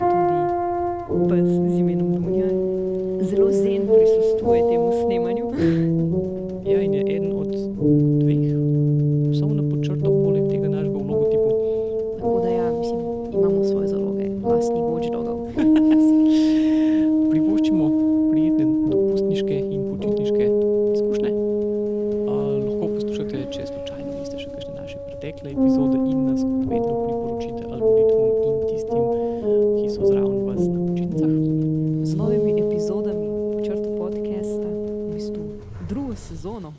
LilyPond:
\new Staff \with { instrumentName = "tuba" } { \time 4/4 \tempo 4 = 54 f'4 f4 fis4 g8 a8 | ais4 e8 fis8 g4 d4~ | d4 g4 a4 ais4 | g4 ais4 dis'2~ |
dis'4 g4 gis2~ | gis4 cis'2 c'4 | ais4 a4 ais8 gis8 g8 f8 | dis4 gis2. | }